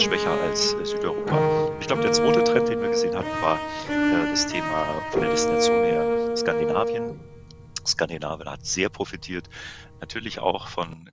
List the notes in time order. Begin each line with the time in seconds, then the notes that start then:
0.00 G#3
1.30 D#3
1.94 A#3
3.21 D#4
3.87 D4
4.50 D#4
5.18 A#3
7.09 D#3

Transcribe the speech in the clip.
schwächer als äh, Südeuropa. Und ich glaube, der zweite Trend, den wir gesehen hatten, war äh, das Thema von der Destination her Skandinavien. Skandinavien hat sehr profitiert, natürlich auch von